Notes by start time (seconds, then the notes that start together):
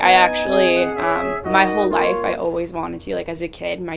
0.00 B3 D#4 D#5 G#5
0.46 C4 G#4
0.75 F#5
0.95 C#4 C#5 E5
1.43 D#4 F#4 A#4 D#5
1.90 A#3 F4 C#5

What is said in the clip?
I actually, um, my whole life, I always wanted to, like as a kid, my